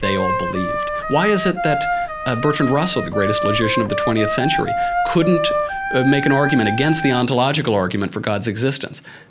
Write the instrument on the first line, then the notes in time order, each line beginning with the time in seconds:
flute
0.01 C5
0.53 D5
1.01 D#5
1.55 F5
2.07 D#5
3.12 D5
3.61 C5
3.88 D5
4.14 D#5
4.38 G5
4.64 F5
5.20 D5
5.68 G5